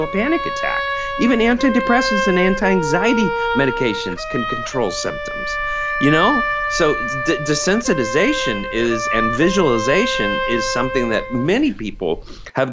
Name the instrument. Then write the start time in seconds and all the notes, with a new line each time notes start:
oboe
0.00 C#5
1.57 C5
2.61 A#4
4.16 D#5
4.71 D5
7.84 C5
8.89 D5
9.40 C5